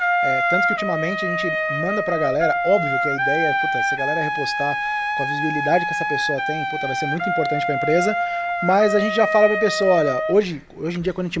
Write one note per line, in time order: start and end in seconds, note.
0.00 0.77 F5
0.77 2.37 D#5
2.40 3.17 F5
3.17 3.97 G5
3.97 6.37 G#5
6.37 7.17 G5
7.19 8.79 F5
8.79 10.39 D#5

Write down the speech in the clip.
É, tanto que ultimamente a gente manda pra galera, óbvio que a ideia é, puta, se a galera repostar com a visibilidade que essa pessoa tem, puta, vai ser muito importante pra empresa, mas a gente já fala pra pessoa, olha, hoje, hoje em dia quando a gente